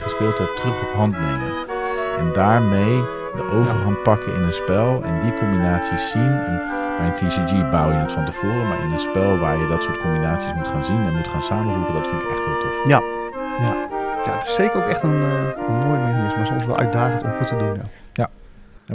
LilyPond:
<<
  \new Staff \with { instrumentName = "flute" } { \time 4/4 \tempo 4 = 108 e''4 fis''4 gis''4 fis''8 e''8 | dis''4 cis''2 d''4~ | d''4 e''4 g''4 f''4~ | f''4 e''4 f''8 g''8 a''4~ |
a''2 g''2 | a''2 ais''2 | gis''4 g''4 f''4 dis''4 | f''4 g''4 f''4 dis''4 | }
  \new Staff \with { instrumentName = "oboe" } { \time 4/4 b'2 e''8 dis''8 cis''4 | b'2 ais'4 b'4~ | b'4 a'2. | g'2 a'8 ais'8 c''4 |
d''2. c''4~ | c''4 d''2. | c''4 ais'8 c''8 d''4 c''4 | ais'2~ ais'8 gis'8 g'4 | }
  \new Staff \with { instrumentName = "clarinet" } { \time 4/4 gis'4 fis'4 e'4 fis'4~ | fis'4 gis'4 fis'2 | g'4 e'2 d'4~ | d'4 c'2 f'4~ |
f'2. e'4 | f'1 | dis'8 f'8 g'8 a'8 ais'8 gis'8 g'4 | f'4 dis'4 d'4 dis'8 g'8 | }
  \new Staff \with { instrumentName = "bassoon" } { \time 4/4 e'4 dis'4 cis'8 b8 ais4 | b4 e4 fis4 b4~ | b4 cis'2 d'4 | b4 c'4 f4 f'8 e'8 |
d'8 c'8 ais8 a8 ais8 g8 c'4 | f'8 e'8 d'8 c'8 ais2 | c'8 d'8 dis'4 ais4 c'4 | d'4 dis'4 ais4 c'8 ais8 | }
>>